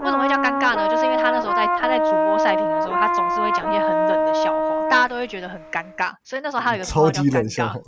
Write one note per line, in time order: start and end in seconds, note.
0.00 0.72 C#4
0.73 1.46 D#4
1.46 1.81 F4
1.81 2.89 D#4
2.89 3.62 F4
3.62 5.07 D#4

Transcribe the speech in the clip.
为什么会叫尴尬呢？就是因为他那时候在他在主播赛评的时候，他总是会讲一些很冷的笑话，大家都会觉得很尴尬，所以那时候他有一个超级冷笑话。